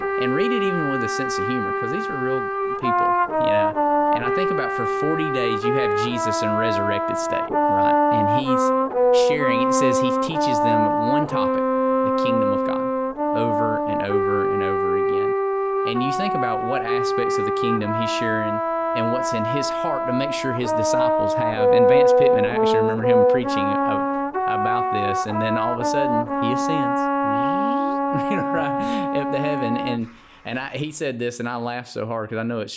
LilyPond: \new Staff \with { instrumentName = "trombone" } { \time 4/4 \tempo 4 = 64 g'2. f'8 dis'8 | d'8 g'4. gis'8 e'4. | d'4 c'8 b8 c'4 d'4 | c'2 d'4 g'4~ |
g'4 fis'4 g'4 e'4~ | e'2 dis'4 b4 | a8 b8 cis'4 fis'4 e'8 d'8 | cis'1 | }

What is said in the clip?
and read it even with a sense of humor because these are real people, you know. And I think about for 40 days, you have Jesus in resurrected state, right? And he's sharing, it says he teaches them one topic, the kingdom of God, over and over and over again. And you think about what aspects of the kingdom he's sharing and what's in his heart to make sure his disciples have. And Vance Pitman, I actually remember him preaching about this. And then all of a sudden, he ascends, right up to heaven. And and I, he said this, and I laughed so hard because I know it's